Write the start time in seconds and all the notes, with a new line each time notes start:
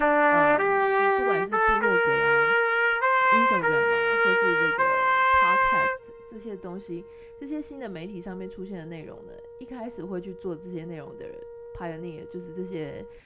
0.00 D4
0.58 G4
1.51 A4
1.81 A#4
3.01 C5
3.62 A#4
4.78 C5
5.98 A#4